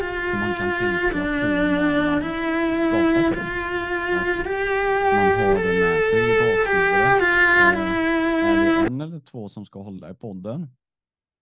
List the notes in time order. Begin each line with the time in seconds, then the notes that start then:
0.00 F4
1.12 D4
2.21 E4
3.34 F4
4.44 G4
5.56 A4
6.66 G4
7.19 F4
7.73 E4